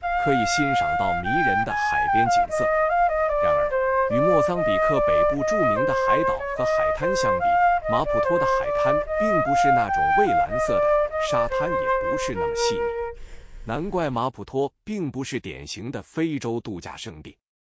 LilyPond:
\new Staff \with { instrumentName = "flute" } { \time 4/4 \tempo 4 = 146 f''2. g''4 | gis''4 g''8 f''8 dis''4 f''8 dis''8 | d''4 c''4 d''4 dis''4 | d''4 dis''4 c''4. cis''8 |
dis''4 c''4 f''4 dis''8 d''8 | c''4 d''4 dis''4 f''4 | g''4 f''8 dis''8 d''4 dis''8 d''8 | c''2 ais'2 | }